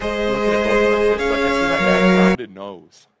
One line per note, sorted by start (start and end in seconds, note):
0.00 1.18 G#3
0.00 1.77 G#4
0.00 1.18 C5
0.00 1.18 D#5
1.18 1.77 C#4
1.18 2.35 C#5
1.18 2.35 F5
1.78 2.35 F#3
1.78 2.35 A#4